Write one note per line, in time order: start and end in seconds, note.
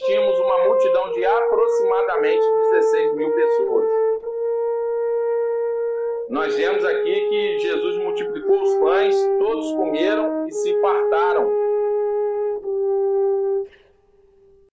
0.00 1.05 C5
1.07 2.11 A#4
2.11 3.17 A4
3.17 3.67 A#4
3.67 4.19 A4
4.22 6.33 A#4
6.33 8.40 G#4
8.40 9.45 G4
9.48 10.51 D#4
10.51 12.61 G#4
12.63 13.68 G4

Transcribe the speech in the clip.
tínhamos uma multidão de aproximadamente 16 mil pessoas. nós vemos aqui que Jesus multiplicou os pães, todos comeram e se fartaram.